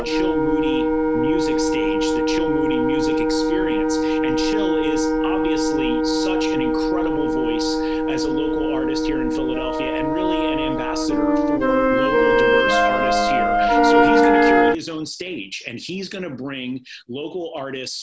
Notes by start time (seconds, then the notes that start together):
0.00 D#3 D#4 A#4 G5
9.51 D#4
11.07 D4
11.60 C4 C5
12.10 A#3
12.65 G#3 F5
13.68 A#3 D4 A#4
14.22 G#4